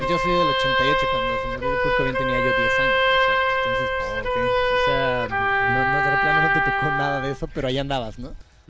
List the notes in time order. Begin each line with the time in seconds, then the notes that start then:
0.00 C5
1.61 B4
2.13 C5
4.23 B4
5.30 G4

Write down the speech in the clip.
Sí, yo soy del 88, cuando se murió Kurt Cobain tenía yo 10 años. Exacto. Entonces, pues, Oh, ok. o sea, no, no, de plano no te tocó nada de eso, pero ahí andabas, ¿no?